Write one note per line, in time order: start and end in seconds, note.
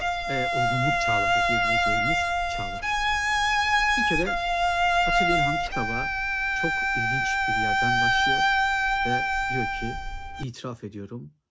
0.00 2.81 F5
2.81 4.24 G#5
4.25 5.68 F5
5.71 10.43 G5